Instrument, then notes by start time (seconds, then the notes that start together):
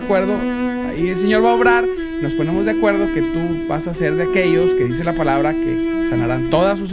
viola
0.00 B3
0.98 F#4
1.96 E4
3.95 F#4
4.89 E4